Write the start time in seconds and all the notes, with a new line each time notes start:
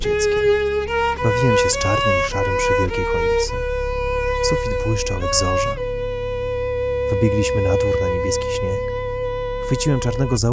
0.02 G#4
0.87 A#4
1.17 B4
1.72 C#5
2.30 B4
2.88 A#4
3.47 B4
5.20 C#5
5.76 B4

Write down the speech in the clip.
dzieckiem. Bawiłem się z czarnym i szarym przy wielkiej choince. Sufit błyszczał jak zorza. Wybiegliśmy na dwór na niebieski śnieg. Chwyciłem czarnego za